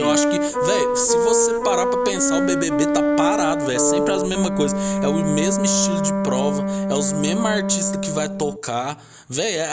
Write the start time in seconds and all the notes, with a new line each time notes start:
0.00 D4
0.52 B3
1.07 A#3
1.60 B3
2.12 C#4
2.68 D4
3.72 D3
4.31 G3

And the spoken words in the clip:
eu acho que, velho, se você parar pra pensar, o BBB tá parado, velho, é sempre as mesmas coisas. É o mesmo estilo de prova, é os mesmos artistas que vai tocar, velho, é